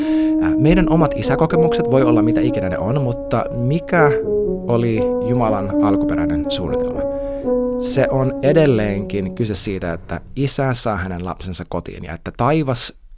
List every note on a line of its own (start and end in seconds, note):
0.00 0.98 D#4
0.98 1.22 C#4
1.24 1.49 B3
1.52 1.98 A#3
1.98 2.46 D#4
2.46 3.95 C#4
3.96 4.21 A3
4.23 4.44 G#3
4.44 4.94 F#3
4.95 5.45 B3
5.47 5.69 C#4
5.69 6.42 D4
6.42 6.67 C#4
6.68 6.93 B3
6.93 7.43 C#4
7.44 7.93 B3
7.95 8.43 C#4
8.43 9.42 F#3